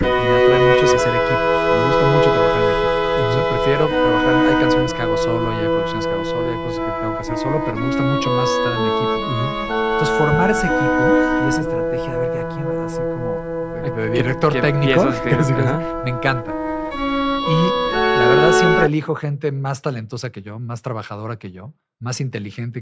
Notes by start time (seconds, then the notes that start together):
0.02 B3 F#4 B4 D#5
0.96 E3 G#4 E5
3.87 B3 D#4 F#5
4.83 E3 E4 G#5
6.75 E4
7.26 D#4
7.74 C#4 C#5
8.22 B3
8.74 A3
9.19 G#3
9.67 A3 F#5
10.64 B3 D#4 B4
11.60 E3 E4 G#5
14.50 E4
16.45 D#4
16.90 C#4 C#5
17.42 B3
17.90 A3 F#4 F#5